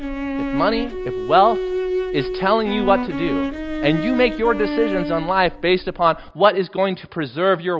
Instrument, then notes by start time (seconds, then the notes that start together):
viola
0.00 C#4
0.89 F#4
2.65 B3
3.10 C#4
3.52 D#4
4.42 D4